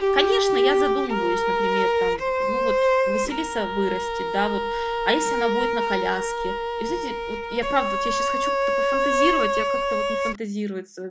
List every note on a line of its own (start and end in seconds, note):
0.00 1.09 G4
1.09 2.18 A#4
2.18 3.27 C5
3.29 7.61 A#4
7.61 10.34 C#5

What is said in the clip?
Конечно, я задумываюсь, например, там, ну вот, Василиса вырастет, да, вот, а если она будет на коляске? И, знаете, вот я правда, вот я сейчас хочу как-то пофантазировать, я как-то вот не фантазируется.